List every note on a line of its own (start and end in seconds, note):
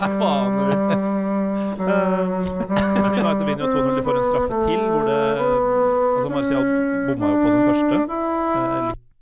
0.00 1.77 G3
1.77 2.67 F#3
2.68 3.57 G3
3.59 4.03 C4
4.03 4.48 B3
4.49 5.36 A3
5.36 6.26 B3
6.27 7.17 C#4
7.18 8.08 D4
8.08 8.94 E4